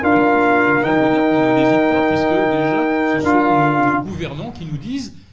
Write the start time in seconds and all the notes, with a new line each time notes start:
0.00 D4 F4 A#4 F5
0.81 D#4 G5
3.22 D4 F4 F5